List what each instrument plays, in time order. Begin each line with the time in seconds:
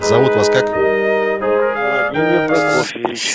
0.00 tuba G#3, trombone D#4, horn G#4, trumpet B4
0.72 tuba G3, horn A#4, trumpet D#5
1.40 tuba G#3, trumpet D#4, trombone G#4, horn C5
1.60 trumpet A#4
1.75 horn D5, trumpet F5
2.13 tuba D#3, trombone A#4, horn D#5, trumpet G5
2.48 trombone G#4, horn D5, trumpet F5